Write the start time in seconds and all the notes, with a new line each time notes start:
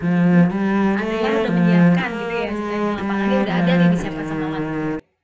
0.01 F3
0.50 G3
0.99 A3
1.48 F3
2.00 A#3
2.48 G#3
3.00 G3
3.47 F3
4.02 D#3